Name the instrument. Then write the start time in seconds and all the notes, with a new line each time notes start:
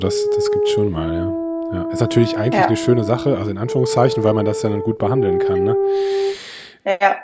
horn
0.00 G#4
0.92 E4
3.64 A4
4.99 G4